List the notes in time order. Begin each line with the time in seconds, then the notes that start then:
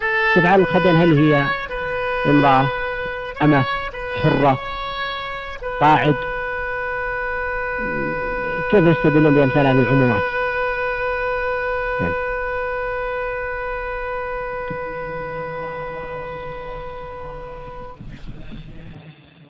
0.00 A4
0.57 B4
1.15 C#5
1.69 B4
3.35 C#5
3.93 B4
4.46 C#5
5.61 B4